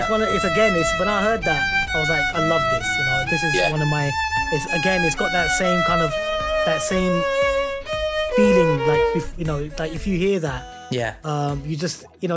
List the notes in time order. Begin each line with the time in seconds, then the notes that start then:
0.00 E5
1.41 G5
1.86 F#5
2.34 E5
2.80 F#5
3.26 G#5
3.75 A5
4.67 G#5
5.16 F#5
5.63 E5
6.09 D#5
6.89 C#5
7.86 D#5
8.31 B4
8.77 A#4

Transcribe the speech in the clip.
it's one. Of, it's again, it's when I heard that, I was like, I love this. You know, this is Yeah. one of my. It's again, it's got that same kind of, that same feeling. Like if, you know, like if you hear that, yeah, um, you just you know,